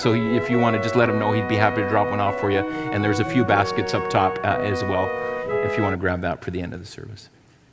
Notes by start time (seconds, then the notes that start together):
0.00 C#4 E4 G#4 E5
0.27 B3
0.48 A#3 F#4
0.54 C#5
1.00 B3 B4 D#5
2.25 C#4 E5
2.49 D#4 F#5
2.73 A#4
2.99 D#3 B4
3.22 E3 C#5
3.46 F#3 A#4 C#5
4.46 B3 B4 D#5
4.94 A#3
5.46 G#3 G#4 E5